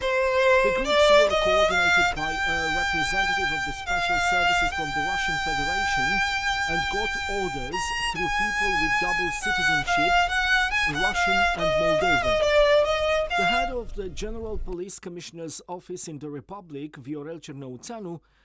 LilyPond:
\new Staff \with { instrumentName = "violin" } { \time 4/4 \tempo 4 = 140 c''2 d''4 dis''4 | f''4 g''2.~ | g''4 f''2 g''4~ | g''1~ |
g''2 ais''4 gis''4~ | gis''2 fis''4 f''4 | fis''4 gis''8 fis''8 f''4 dis''4 | f''8 dis''8 d''4 dis''4 f''4 | }